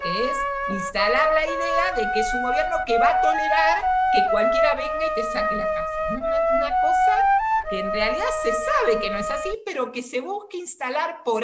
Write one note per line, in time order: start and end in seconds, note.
0.00 0.93 C#5
0.95 1.42 D#5
1.45 1.91 C#5
1.91 2.86 F#5
2.87 3.10 F5
3.10 3.32 F#5
3.32 3.80 G#5
3.80 4.27 F#5
4.27 4.75 E5
4.76 6.19 D#5
6.19 6.67 E5
6.68 7.15 F#5
7.15 7.38 G5
7.38 7.62 A5
7.63 9.54 D#5